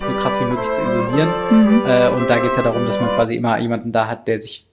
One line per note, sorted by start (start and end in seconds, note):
0.00 0.53 G3
0.00 0.50 G4
0.00 0.56 B4
0.00 0.55 D5
0.50 0.82 A3
0.50 1.05 E4
0.50 1.09 C5
0.50 1.65 C5
0.82 1.09 G3
1.09 1.63 F3
1.09 1.64 A4
1.09 2.16 D5
1.63 2.17 G3
1.63 2.99 G4
1.63 2.17 B4
2.16 2.71 C4
2.16 2.71 C5
2.16 2.71 E5
2.72 3.25 G3
2.72 3.25 B4
2.72 3.25 D5
2.99 3.25 F4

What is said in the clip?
so krass wie möglich zu isolieren. Mhm. Äh, und da geht's ja darum, dass man quasi immer jemanden da hat, der sich,